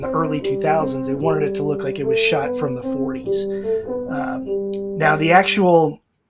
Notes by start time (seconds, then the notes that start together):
0.02 C4
0.42 G3
0.79 C4
1.21 G3
2.03 A3
2.42 B3
2.82 C4
3.25 G3
3.63 A3
3.87 B3
4.07 C4
4.45 G3